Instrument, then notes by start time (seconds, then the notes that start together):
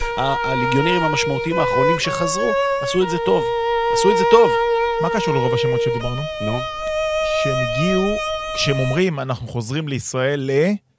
violin
0.00 A#4
1.50 B4
2.03 C#5
3.00 A#4
6.00 D#5